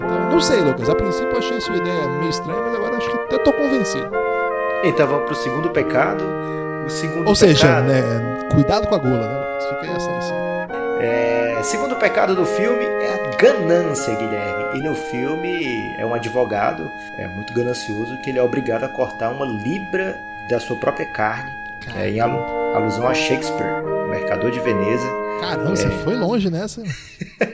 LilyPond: <<
  \new Staff \with { instrumentName = "trumpet" } { \time 4/4 \tempo 4 = 73 f'4 c''2 d''4 | dis''4 f''8 dis''8 d''4 dis''4~ | dis''2. f''4 | gis''4 fis''4 f''4 dis''4~ |
dis''4 f''4 g''4 gis''4~ | gis''1~ | gis''2. f''4 | g''8 f''8 dis''4 c''4 ais'4 | }
  \new Staff \with { instrumentName = "horn" } { \time 4/4 c'4 f'4 a'4 ais'4~ | ais'4 c''4 ais'2~ | ais'4 c''8 cis''8 dis''4 cis''4 | c''4 ais'4 gis'8 ais'8 c''4~ |
c''4 cis''8 c''8 ais'4 c''4~ | c''1~ | c''2. ais'4~ | ais'2~ ais'8 gis'4. | }
  \new Staff \with { instrumentName = "trombone" } { \time 4/4 a4 c'4 f'2 | g'4 f'2 g'4~ | g'4 gis'2. | f'8 dis'8 cis'8 dis'8 f'8 fis'8 gis'4~ |
gis'2 dis'2~ | dis'1~ | dis'2. d'4 | dis'8 d'8 dis'2. | }
  \new Staff \with { instrumentName = "tuba" } { \time 4/4 f4 a4 f4 ais4 | a8 g8 a4 ais4 dis4~ | dis4 gis8 ais8 c'8 gis8 cis'4 | f4 ais8 c'8 cis'4 gis4~ |
gis4 cis'4 dis'4 gis4~ | gis1~ | gis2. ais4 | dis4 g4 gis4 dis4 | }
>>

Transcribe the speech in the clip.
Então, não sei, Lucas. A princípio eu achei sua ideia meio estranha, mas agora acho que até tô convencido. Então vamos pro segundo pecado. O segundo Ou pecado... seja, né, cuidado com a gula, né, Lucas? Fica aí essa lição. É, segundo pecado do filme é a ganância, Guilherme. E no filme é um advogado é muito ganancioso que ele é obrigado a cortar uma libra da sua própria carne, é, em alusão a Shakespeare, o mercador de Veneza. Caramba, é, você foi longe nessa.